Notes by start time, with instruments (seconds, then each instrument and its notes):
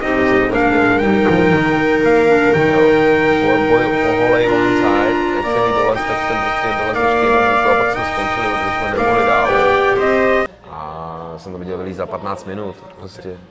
0.00 double bass C4, clarinet D#4, viola G4, trumpet D#5
0.49 double bass A#3, clarinet D4, viola A#4, trumpet F5
0.76 double bass G#3
0.98 double bass G3, clarinet D#4, trumpet G5
1.29 double bass F3
1.53 double bass D#3
2.03 double bass A#3, trumpet F5
2.28 clarinet D4
2.52 double bass D#3, clarinet D#4, trumpet G5
3.92 double bass D#4
4.41 double bass D4, clarinet F4, trumpet A#5
5.42 double bass A#3, clarinet A#4, viola D5
5.94 double bass D#4, viola D#5, trumpet G5
6.93 double bass A#3, viola D5, trumpet F5
7.93 double bass D#4, viola D#5, trumpet G5
8.96 double bass A#3, viola D5, trumpet F5
9.44 double bass B3, clarinet G4, trumpet G5
9.96 double bass C4, viola C5, trumpet D#5